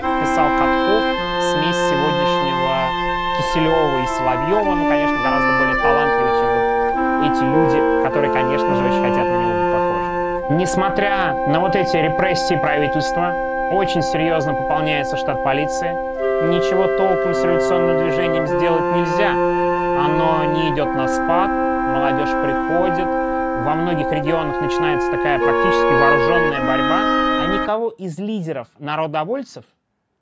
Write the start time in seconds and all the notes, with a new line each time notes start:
0.00 C4 E4 C5 G5
1.12 F3 F4 A5
3.48 F4
4.05 E4
4.62 D4 D5
5.21 C4
5.78 A#3 G5
6.92 C4 E4 C5
7.51 A#3
8.08 A3 F4 A5
8.66 G3
9.26 F3
10.39 C4 E4 G5
16.15 G4 E5
17.30 C3
18.46 F3 F4 A5
20.78 C4 E4 G5
24.23 F4 G#5
25.38 A#3 C#5
26.52 C4 D#4 D#5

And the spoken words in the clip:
писал Катков, смесь сегодняшнего Киселева и Соловьева, ну, конечно, гораздо более талантливый, чем вот эти люди, которые, конечно же, очень хотят на него быть похожими. Несмотря на вот эти репрессии правительства, очень серьезно пополняется штат полиции– ничего толком с революционным движением сделать нельзя. Оно не идет на спад, молодежь приходит, во многих регионах начинается такая практически вооруженная борьба, а никого из лидеров народовольцев